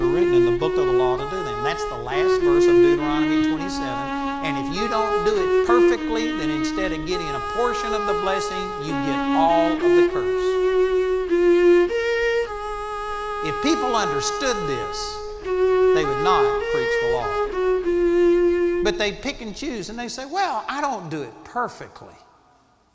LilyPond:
\new Staff \with { instrumentName = "viola" } { \time 4/4 \tempo 4 = 101 f'4 fis'4 gis'4. fis'8 | f'4 dis'4 cis'2 | gis'4 fis'8 f'8 dis'2 | gis'2. cis'4 |
dis'8 f'8 fis'2 f'4 | ais'4 gis'2.~ | gis'2 fis'4 gis'4 | ais'4 gis'8 fis'8 f'2 | }